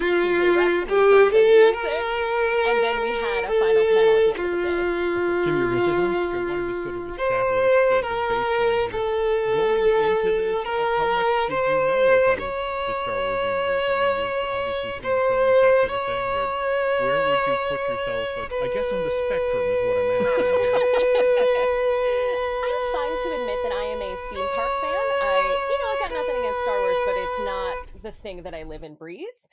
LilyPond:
\new Staff \with { instrumentName = "violin" } { \time 4/4 \tempo 4 = 69 f'4 g'8 a'8 ais'2 | a'4 f'2.~ | f'16 c''4 ais'4 a'4.~ a'16~ | a'16 ais'4 c''4 cis''4.~ cis''16~ |
cis''4~ cis''16 c''4 cis''4.~ cis''16~ | cis''4~ cis''16 b'2~ b'8.~ | b'1 | cis''2 b'2 | }